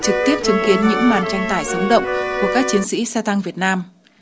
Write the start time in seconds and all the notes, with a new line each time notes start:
0.00 B3 F#4 B4 D5
0.19 G#4
0.40 A3 A4 E5
0.47 C#5
0.66 G3
0.82 F#3 D5 F#5
1.04 G#3
1.22 A3 C#5 E5
1.62 A#3 F#4 F#5
2.03 B3 B4 D5